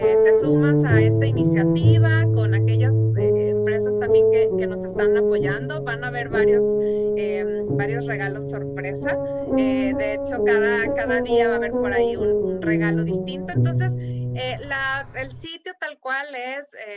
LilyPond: \new Staff \with { instrumentName = "tuba" } { \time 4/4 \tempo 4 = 133 a4 d4 a,4 e4 | a,2. gis4~ | gis4 a4 fis4 gis4 | cis2 gis2~ |
gis4 cis2. | cis'4 c'4 cis'4 gis4 | cis'8 b8 ais4 b8 ais8 gis8 fis8 | e4 fis4 b,2 | }